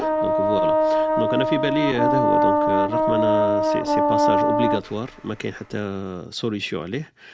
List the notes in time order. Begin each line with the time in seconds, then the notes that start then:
0.00 D#4
1.97 D4
2.89 D#4
3.84 D4